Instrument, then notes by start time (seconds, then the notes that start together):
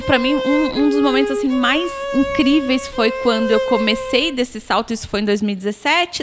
violin
0.00 C5
0.74 G#4
1.49 C#5
2.92 C5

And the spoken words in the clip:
pra mim, um, um dos momentos assim mais incríveis foi quando eu comecei desse salto, isso foi em 2017,